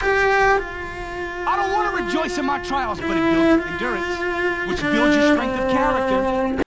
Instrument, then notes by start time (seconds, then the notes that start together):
cello
0.01 G4
0.58 F4
3.01 E4
3.58 F4
4.80 D4
5.38 C4